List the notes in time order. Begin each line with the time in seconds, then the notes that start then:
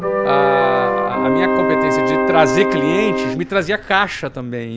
0.00 G3 G4 B4 D5
0.58 F4
1.11 C4 D#4 G4 C5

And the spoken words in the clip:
a, a minha competência de trazer clientes me trazia caixa também.